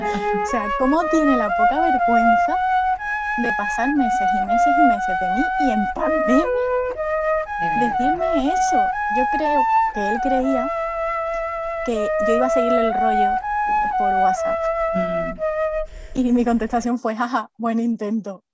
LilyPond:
\new Staff \with { instrumentName = "flute" } { \time 4/4 \tempo 4 = 121 gis'4 cis''4 dis''4 f''8 fis''8 | f''4 fis''4 gis''2 | fis''4 f''4 fis''2 | dis''4 b'4 dis''4 gis''4 |
fis''8 e''8 fis''4 gis''4 a''4 | gis''8 fis''8 e''2. | dis''4 e''4 fis''4 gis''4 | fis''4 e''2 dis''4 | }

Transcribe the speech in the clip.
o sea, ¿cómo tiene la poca vergüenza de pasar meses y meses y meses de mí y en pandemia decirme eso? Yo creo que él creía que yo iba a seguirle el rollo por WhatsApp. Mm. Y mi contestación fue, jaja, buen intento.